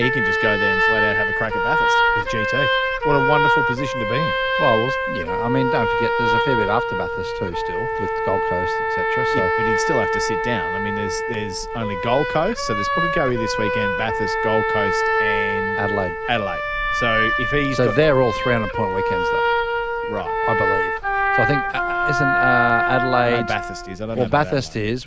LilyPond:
\new Staff \with { instrumentName = "oboe" } { \time 4/4 \tempo 4 = 80 a'2 ais'4 c''4 | ais'4 c''2 ais'4~ | ais'2 a'2~ | a'2.~ a'8. b'16~ |
b'8. cis''4 b'4 a'4~ a'16~ | a'4.~ a'16 d''2~ d''16 | c''4 ais'2 a'4 | g'4 f'2. | }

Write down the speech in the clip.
He can just go there and flat out have a crack at Bathurst with GT. What a wonderful position to be in. Well, well, you know, I mean, don't forget, there's a fair bit after Bathurst too, still with Gold Coast, etc. So Yeah, but he'd still have to sit down. I mean, there's there's only Gold Coast, so there's Pukekohe this weekend, Bathurst, Gold Coast, and Adelaide. Adelaide. So if he's so got, they're all 300 point weekends, though. Right. I believe. So I think, uh, uh, isn't uh, Adelaide. Bathurst is. I don't well, know about Bathurst is.